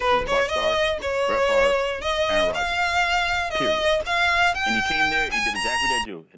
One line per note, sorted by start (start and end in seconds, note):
0.00 0.24 B4
0.27 0.48 C#5
0.48 0.99 D#5
1.01 2.01 C#5
2.01 2.51 D#5
2.54 3.50 F5
3.50 4.00 D#5
4.06 4.54 F5
4.54 5.30 G5
5.31 5.54 G#5
5.54 6.05 A#5